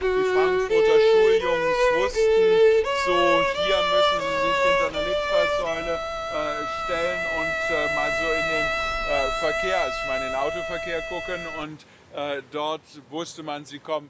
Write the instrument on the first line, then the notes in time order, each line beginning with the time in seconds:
violin
0.01 F#4
0.69 A4
1.39 B4
2.14 A4
2.84 C#5
3.54 D5
4.19 C#5
4.93 D5
5.65 E5